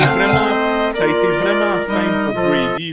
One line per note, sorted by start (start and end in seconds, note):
0.00 0.94 A3
0.00 0.96 C4
0.00 0.92 C5
0.00 0.47 F5
0.47 0.93 D#5
0.93 1.38 A#3
0.93 1.86 F4
0.93 2.31 A#4
0.93 1.86 D5
1.38 1.84 G#3
1.86 2.33 G3
1.86 2.32 D#4
1.86 2.78 D#5
2.32 2.78 F3
2.32 2.78 F4
2.32 2.78 A4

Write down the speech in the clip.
vraiment, ça a été vraiment simple pour Brady,